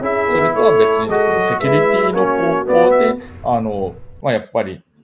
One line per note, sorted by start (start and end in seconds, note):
0.00 0.26 C#4
0.00 1.07 E4
0.00 0.53 G#4
0.00 0.55 E5
0.28 0.54 B3
0.54 1.06 A3
0.54 1.59 A4
0.54 1.07 C#5
1.06 1.33 G#3
1.06 1.62 F#4
1.06 1.59 D#5
1.33 1.59 F#3
1.59 2.13 G#3
1.59 2.14 E4
1.59 2.11 B4
1.59 2.12 E5
2.13 2.66 A#3
2.13 2.65 C#4
2.13 3.19 F#4
2.13 2.66 C#5
2.65 3.17 B3
2.65 3.21 B3
2.65 2.90 D5
2.90 3.16 E5